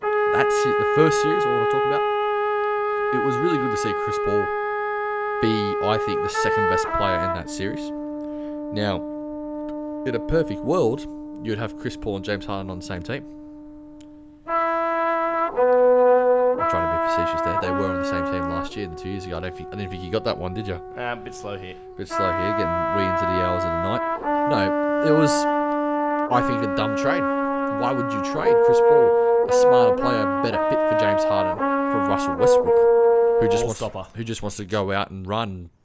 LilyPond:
\new Staff \with { instrumentName = "trombone" } { \time 4/4 \tempo 4 = 57 gis'1~ | gis'2 a'8 e'8 d'4~ | d'1~ | d'4.~ d'16 e'4 b4 e'16~ |
e'8. cis'4 fis'2~ fis'16~ | fis'4 e'2 d'4~ | d'4 cis'2 ais4 | b8 cis'8 dis'4 cis'8. b16 ais4 | }